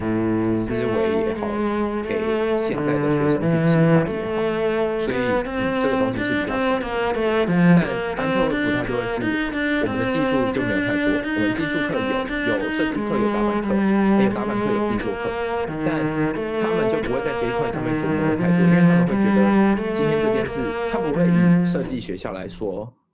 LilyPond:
\new Staff \with { instrumentName = "cello" } { \time 4/4 \tempo 4 = 88 a,4 a4 gis4 a4 | d4 e4 a4. b8 | c'4 d'8 c'8 ais8 a8 f8 ais8 | c'8 d'8 ais8 dis'8 d'8 c'4 d'8~ |
d'8 dis'8 d'8 c'8 d'8 dis'8 gis4 | g4 gis4 ais4 dis4 | a4 ais4 dis4 f4 | g4 a4 ais4 f4 | }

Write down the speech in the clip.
思维也好。给现在的学生去启发也好，所以嗯，这个东西是比较少的，对。但安特卫普它就会是我们的技术就没有太多，我们技术课有，有设计课，有打板课，哎，有打板课，有制作课，但他们就不会在这一块上面琢磨的太多，因为他们会觉得今天这件事，他不会以设计学校来说，